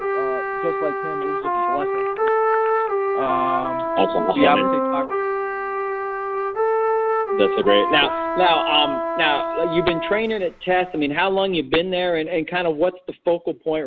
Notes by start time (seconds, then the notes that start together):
0.00 G4
1.43 F4
1.79 G4
2.17 A4
2.89 G4
3.27 F4
3.63 E4
4.35 C4
5.10 G4
6.55 A4
7.26 G4
7.65 F4
8.04 E4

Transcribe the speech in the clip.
uh, just like him. It was just a blessing. Um. Yeah, I would say That's a great. Now, now, um, now you've been training at Test. I mean, how long you've been there, and, and kind of what's the focal point